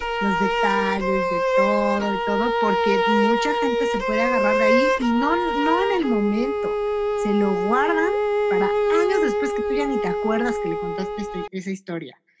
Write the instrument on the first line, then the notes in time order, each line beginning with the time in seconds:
violin
0.00 A#4
1.00 C5
2.00 A#4
4.00 C5
5.00 A#4
6.03 G#4